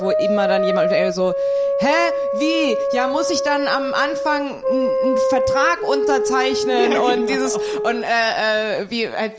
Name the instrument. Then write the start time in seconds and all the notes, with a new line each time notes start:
horn
0.00 D#5
1.16 C#5
4.62 C5
5.76 G#4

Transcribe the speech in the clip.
wo immer dann jemand äh, so, hä, wie? Ja, muss ich dann am Anfang einen Vertrag unterzeichnen? Und dieses und äh, äh, wie halt